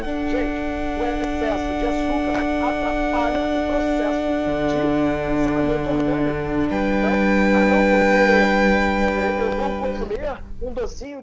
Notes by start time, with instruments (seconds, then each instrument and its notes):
0.00 cello D4, viola D4, violin A4 F#5
4.47 cello D3
6.69 cello G3, violin B4 G5